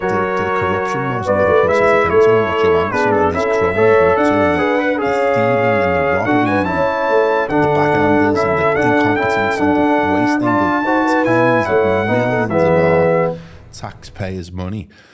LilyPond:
<<
  \new Staff \with { instrumentName = "trumpet" } { \time 4/4 \tempo 4 = 144 cis''2. d''4 | e''4 cis''2 b'8 a'8 | e''2 fis''2 | f''2. fis''8 gis''8 |
a''2 fis''2 | e''4 fis''4 g''4 fis''4~ | fis''4 a''2 gis''4 | fis''2 e''2 | }
  \new Staff \with { instrumentName = "horn" } { \time 4/4 ais'2. b'4~ | b'4 a'2 gis'4 | a'4 cis''4 d''4 b'4 | cis''2. a'8 b'8 |
cis''2 a'2~ | a'1~ | a'4 d''4 c''8 b'4. | cis''4 b'8 a'8 gis'2 | }
  \new Staff \with { instrumentName = "trombone" } { \time 4/4 fis'1 | e'2. d'4 | e'4 a'2 gis'8 b'8 | gis'2. fis'4 |
e'2 d'2 | e'4 d'4 e'4 d'4~ | d'4 f'4 fis'4 e'4~ | e'4 dis'4 b2 | }
  \new Staff \with { instrumentName = "tuba" } { \time 4/4 fis2. b8 a8 | gis4 a2 b4 | cis'4 a4 d'2 | cis'2. d'4 |
cis'4 a4 d4 d'4 | cis'4 d'4 cis'4 d'4~ | d'2 dis'4 e'4 | a4 b4 e2 | }
>>